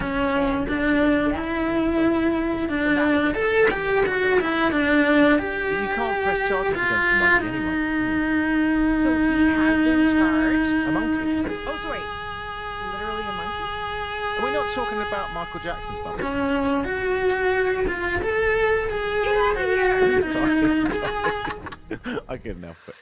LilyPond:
\new Staff \with { instrumentName = "cello" } { \time 4/4 \tempo 4 = 89 cis'4 d'4 e'2 | d'4 a'8 g'8 fis'8 e'8 d'4 | g'2 f'4 dis'4~ | dis'1~ |
dis'4 gis'2.~ | gis'1 | cis'4 fis'4. f'8 a'4 | gis'4 fis'4 dis'4 gis'4 | }